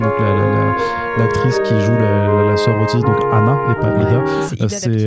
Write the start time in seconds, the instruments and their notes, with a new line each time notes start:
0.00 tuba C#4, trombone F4, horn G#4, trumpet C#5
0.38 tuba C4
0.77 tuba A#3, horn A#4
1.14 tuba G#3
1.50 tuba G3, trombone D#4
2.24 tuba G#3, horn G#4, trumpet C5
3.02 tuba C#3, trombone F4, trumpet A#4
3.74 tuba D#3, trombone D#4, horn G4
4.14 trombone C#4